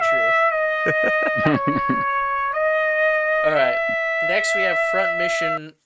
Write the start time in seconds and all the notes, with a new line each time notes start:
0.00 E5
0.50 D#5
1.52 C#5
2.53 D#5
3.55 E5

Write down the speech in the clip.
true. All right. Next we have Front Mission